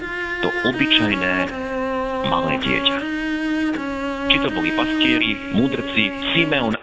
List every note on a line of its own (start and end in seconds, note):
0.00 0.73 F4
0.73 1.10 D#4
1.10 1.48 C#4
1.49 2.62 C4
2.63 2.99 C#4
2.99 3.74 D#4
3.76 4.49 C#4
4.49 5.21 D#4
5.21 6.71 C#4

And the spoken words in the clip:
to obyčajné malé dieťa. Či to boli pastieri, múdrci, Simeon,